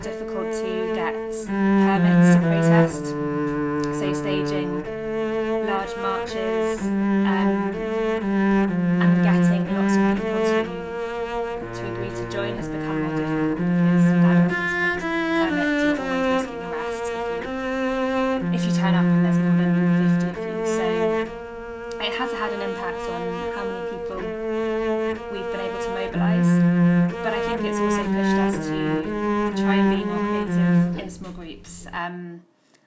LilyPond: \new Staff \with { instrumentName = "cello" } { \time 4/4 \tempo 4 = 62 a4. g8 f8 e8 d4~ | d4 a4 ais8 a8 g4 | a8 g8 f4 g8 a8 ais4 | ais,4 dis4 f4 f'8 e'8 |
d'8 c'8 ais4 c'4 f4~ | f4 a4 ais2~ | ais4 a4 ais4 f4 | ais8 gis8 g8 dis8 gis8 g8 gis8 f8 | }